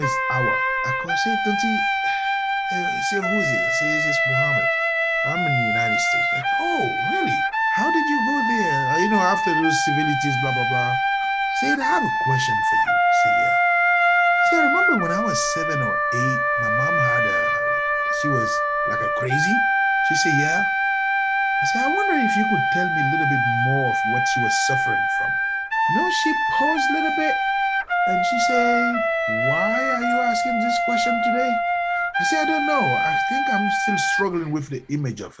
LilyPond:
\new Staff \with { instrumentName = "trumpet" } { \time 4/4 \tempo 4 = 56 c''4 g''2 e''4~ | e''4 f''4 g''4 a''4~ | a''4 g''2 a''4 | f''2 d''2~ |
d''2 g''2~ | g''1 | a''4 g''4 f''4 e''4 | f''2 g''2 | }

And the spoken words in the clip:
is Awa. I call, say, Tanti, say, who's this? I say, this is Muhammad. I'm in the United States. Like, oh, really? How did you go there? Uh, you know, after those civilities, blah, blah, blah. I said, I have a question for you. I say, yeah. See, I remember when I was seven or eight, my mom had a, she was like a crazy. She said, yeah. I said, I wonder if you could tell me a little bit more of what she was suffering from. You know, she paused a little bit and she said, Why are you asking this question today? I said, I don't know. I think I'm still struggling with the image of